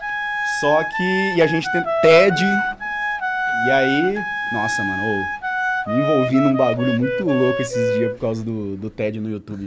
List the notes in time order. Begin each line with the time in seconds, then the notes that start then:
0.00 G#5
0.92 A5
1.38 G#5
1.63 F#5
1.84 E5
2.28 F#5
2.79 G#5
3.20 F#5
4.14 G#5
5.40 F#5
5.85 D#5
6.32 E5
6.52 D#5
6.77 C#5
7.01 B4
7.26 C#5
7.70 B4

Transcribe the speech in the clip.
Só que. E a gente tem TED. E aí. Nossa, mano, ô, me envolvi num bagulho muito louco esses dias por causa do, do TED no YouTube,